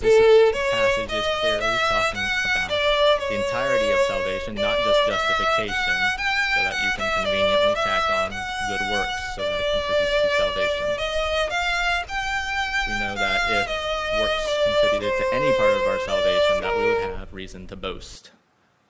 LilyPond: \new Staff \with { instrumentName = "violin" } { \time 4/4 \tempo 4 = 112 a'4 cis''4 dis''4 e''4 | fis''4 d''4 cis''2~ | cis''8 d''4 e''4 fis''4 g''8~ | g''8 fis''8 e''8 d''4 e''4 fis''8~ |
fis''4. d''2~ d''8~ | d''8 dis''4 f''4 g''4.~ | g''8 f''4 dis''4. d''4 | c''2 d''4 ais'4 | }